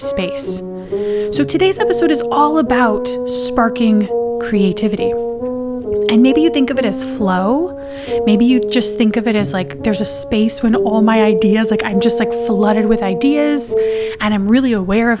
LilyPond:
\new Staff \with { instrumentName = "tuba" } { \time 4/4 \tempo 4 = 136 cis'4 fis4 gis4 cis4 | ais2 b2~ | b4~ b16 ais4 gis4 ais8.~ | ais16 b4 gis4 ais4 c'8.~ |
c'16 cis'2 ais4 gis8.~ | gis4~ gis16 cis4 cis'4.~ cis'16~ | cis'16 g4 a4.~ a16 ais4~ | ais2. a4 | }